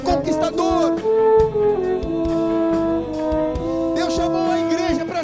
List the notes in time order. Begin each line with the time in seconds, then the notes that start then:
0.00 C#4
0.23 D#4
0.51 E4
1.00 A4
1.51 G#4
1.75 F#4
2.04 E4
3.05 D#4
3.59 E4